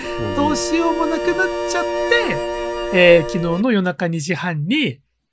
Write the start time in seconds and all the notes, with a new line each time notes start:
0.00 A#3 F4 D5 A#5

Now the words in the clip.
うんどうしようもなくなっちゃって、えー昨日の夜中2時半に、